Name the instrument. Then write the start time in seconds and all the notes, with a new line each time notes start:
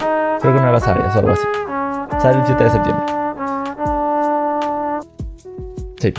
trombone
0.00 D#4
0.41 E4
0.81 F#4
1.26 G#4
1.67 C#4
2.10 D4
3.35 C#4
3.77 D4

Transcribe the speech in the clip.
creo que nuevas áreas o algo así. Sale el 7 de septiembre. Sí.